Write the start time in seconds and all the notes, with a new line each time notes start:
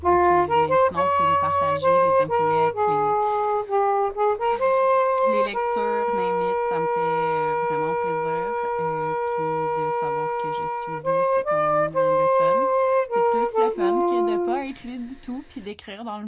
0.02 F4
0.47 A#4
0.68 C5
0.94 C#5
1.81 C5
2.28 A#4
2.73 G#4
3.66 G4
4.14 G#4
4.38 A#4
4.58 C5
5.53 A#4
11.03 C5
11.44 D5
11.93 C5
13.07 A#4
13.51 A4
13.73 F4